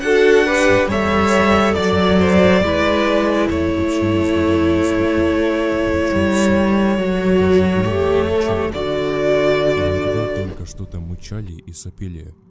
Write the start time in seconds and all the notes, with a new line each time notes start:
0.00 D4 F#4 A4 F#5
0.45 G4 B4
0.87 G3 A4 C#5 E5
1.74 F#3 D5
2.19 C5
2.62 G#3 E4 B4
3.49 A3 A4 C#5
6.11 G3
6.97 F#3 F#4
7.84 A3 G4
8.29 A4
8.47 G4
8.72 D3 F#4 D5